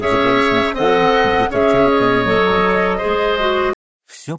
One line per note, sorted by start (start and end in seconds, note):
0.00 0.73 C#4
0.00 0.74 G#4
0.00 0.74 C#5
0.00 0.76 E5
0.73 1.48 C4
0.73 1.51 A4
0.73 1.49 D#5
0.73 1.51 F#5
1.50 2.25 C#4
1.50 2.26 G#4
1.50 2.97 C#5
1.50 1.89 E5
1.89 3.73 D#5
2.25 3.00 F#3
2.25 3.00 A4
2.97 3.38 G#4
2.97 3.72 C5
3.05 3.73 G#3
3.39 3.73 F#4